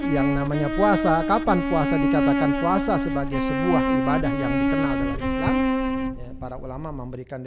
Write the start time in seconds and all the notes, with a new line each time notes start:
0.00 C#4
0.52 D#4
1.45 C#4
3.31 C4
4.23 C#4
5.19 C4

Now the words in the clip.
yang namanya puasa, kapan puasa dikatakan puasa sebagai sebuah ibadah yang dikenal dalam Islam? Ya, para ulama memberikan